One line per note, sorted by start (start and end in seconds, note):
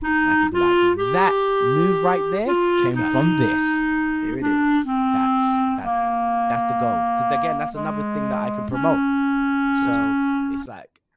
0.01 0.50 D#4
0.51 0.96 F4
0.96 2.41 G4
2.45 2.93 F4
2.93 4.38 D#4
4.39 4.84 D4
4.84 5.81 C4
5.83 7.72 A#3
7.72 8.69 G#3
8.70 10.64 C#4